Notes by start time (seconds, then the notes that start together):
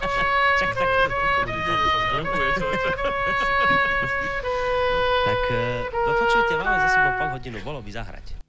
0.00 C#5
0.75 C5
1.08 C#5
1.46 D#5
2.23 C#5
2.60 C5
2.96 C#5
4.42 B4
5.92 A#4
6.64 F#4